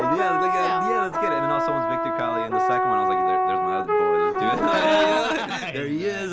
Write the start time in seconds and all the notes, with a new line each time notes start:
0.00 E4
0.17 F#4
1.13 E4
2.50 F#4
3.87 G#4
4.34 F#4
4.59 E4
4.80 D#4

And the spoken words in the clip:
Yeah, like, yeah, Yeah. yeah, let's get it. And then also once Victor Crowley in the second one, I was like, there, there's my other boy. Let's do it. there he is.